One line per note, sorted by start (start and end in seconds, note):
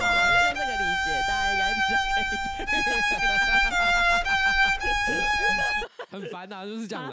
0.00 0.53 F5
0.55 2.66 G5
2.66 3.17 G#5
3.17 3.70 G5
3.70 4.23 F5
4.24 4.77 G5
4.80 5.84 G#5